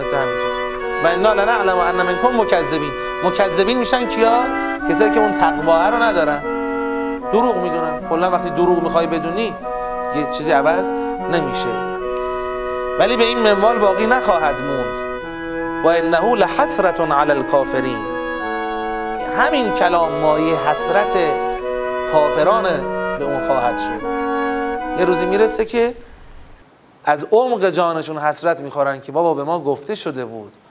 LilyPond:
<<
  \new Staff \with { instrumentName = "flute" } { \time 4/4 \tempo 4 = 75 d''4 fis''2 d''4~ | d''4 e''4 fis''4 e''4~ | e''4 dis''4 cis''2 | dis''4 fis''2 dis''4~ |
dis''2. gis''4~ | gis''2. fis''4~ | fis''4 e''4 fis''4 dis''4 | cis''8 dis''8 e''8 gis''8 fis''2 | }
  \new Staff \with { instrumentName = "oboe" } { \time 4/4 b'4 cis''8 b'8 cis''4 b'4~ | b'4 a'8 g'8 fis'4 b'4 | fis'1~ | fis'2 ais'4 b'4~ |
b'1~ | b'2 cis''2 | b'4 cis''2 b'4~ | b'8 ais'8 b'4 cis''4 b'4 | }
  \new Staff \with { instrumentName = "clarinet" } { \time 4/4 fis'1~ | fis'4 e'4 d'2 | cis'4 b4 ais2 | b4 cis'4 fis'2~ |
fis'2. e'4~ | e'1 | dis'4 gis'4 fis'2~ | fis'4 e'8 dis'8 cis'4 dis'4 | }
  \new Staff \with { instrumentName = "bassoon" } { \time 4/4 b4 ais2 b4~ | b4 cis'4 d'4 gis4 | ais4 b4 fis2 | b4 ais4 fis4 b4~ |
b2 b,4 e4~ | e4 e'8 dis'8 cis'8 b8 a4 | b2 ais4 b4 | fis4 gis4 ais4 b4 | }
>>